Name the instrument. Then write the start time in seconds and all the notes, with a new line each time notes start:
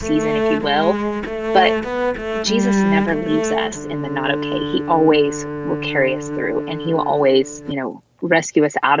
cello
0.01 A3
0.61 G#3
1.25 A3
1.83 B3
2.17 A3
2.46 G3
3.09 A3
3.74 D3